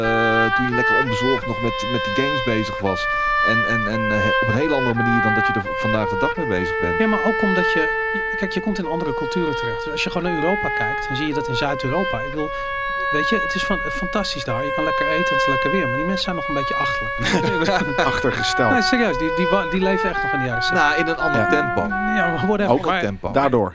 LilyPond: \new Staff \with { instrumentName = "oboe" } { \time 4/4 \tempo 4 = 85 g'4 a'8 b'8 c''2 | d''4. c''4 b'8 g'4 | c''8 ais'8 a'2.~ | a'8 ais'2 gis'4. |
ais'8 c''4 cis''2~ cis''8~ | cis''8 c''2~ c''8 cis''4~ | cis''8 ais'8 b'4 fis'4 b'4 | a'8 g'8 fis'4 f'4 fis'4 | }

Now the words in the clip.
eh, toen je lekker onbezorgd nog met, met die games bezig was. En, en, en eh, op een hele andere manier dan dat je er vandaag de dag mee bezig bent. Ja, maar ook omdat je- kijk, je komt in andere culturen terecht. Dus als je gewoon naar Europa kijkt, dan zie je dat in Zuid-Europa. Ik wil, weet je, het is van, fantastisch daar. Je kan lekker eten en het is lekker weer. Maar die mensen zijn nog een beetje achterlijk. achtergesteld. nee, serieus, die, die, die leven echt nog in de jaren 60. Nou, in een ander Ja. tempo. Ja, maar whatever. Ook een Maar tempo. Daardoor.